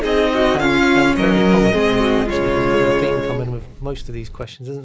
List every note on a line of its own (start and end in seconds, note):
0.00 0.59 C4
0.00 0.56 D#4
0.00 0.29 G#4
0.00 0.59 D#5
0.33 0.60 F#4
0.59 1.16 C#4
0.59 1.72 C#4
0.59 1.16 F4
0.59 1.15 F5
1.16 1.72 F#3
1.16 1.73 A#4
1.16 2.28 D#5
1.72 2.30 G#3
1.72 2.28 C4
1.72 2.00 G#4
2.00 2.25 F#4
2.25 3.43 C#3
2.25 3.41 G#3
2.25 3.37 F4
2.25 3.41 C#5